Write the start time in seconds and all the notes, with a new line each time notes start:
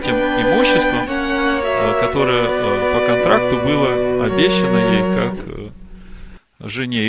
0.00 B3 D4 B4 G5
1.06 A#3 C#4 C#5 F#5
1.62 F#4 E5
2.12 B3 B4 D5
3.22 B2
4.27 F#3 A#4 C#5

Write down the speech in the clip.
тем имуществом, э, которое э, по контракту было обещано ей как э, жене.